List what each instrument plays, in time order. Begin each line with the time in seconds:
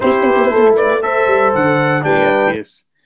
0.00 tuba C4, trombone E4, horn G4, trumpet C5
0.24 tuba B3
0.50 tuba A3, horn A4
0.74 horn B4, trumpet D5
1.02 trombone A4, horn C5, trumpet E5
1.26 tuba G3
1.54 tuba D3, trumpet F#5
2.01 tuba G3, trombone D4, horn B4, trumpet G5